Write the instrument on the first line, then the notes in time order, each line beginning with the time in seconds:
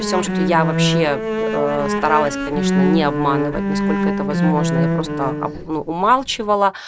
cello
0.00 G#3
0.26 F#3
0.54 E3
1.04 A3
1.79 G#3
2.01 A3
2.27 C#4
2.54 F#3
3.02 D3
3.54 G3
4.32 F3
4.54 E3
5.04 D3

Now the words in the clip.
всем, что я вообще э, старалась, конечно, не обманывать, насколько это возможно. Я просто ну, умалчивала.